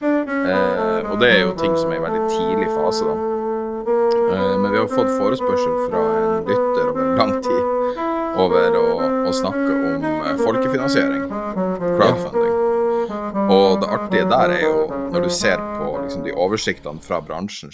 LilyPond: \new Staff \with { instrumentName = "bassoon" } { \time 4/4 \tempo 4 = 117 d'8 cis'8 b8 a8 gis8 fis8 e4 | a2.~ a8 ais8~ | ais8 b4 c'4 b4 a8~ | a8 b4 c'4 b4 e'8~ |
e'8 ais4 c'4 cis'4 dis'8 | cis'16 ais16 c'8 cis'4 gis8 fis8 f4 | ais4. gis8 g4 gis8 fis8 | f8 dis8 cis8 f8 gis4 cis4 | }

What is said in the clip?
Ja. og det er jo ting som er i veldig tidlig fase, da. men vi har fått forespørsel fra en lytter over lang tid over å, å snakke om folkefinansiering, crowdfunding. Ja. Og det artige der er jo, når du ser på liksom, de oversiktene fra bransjen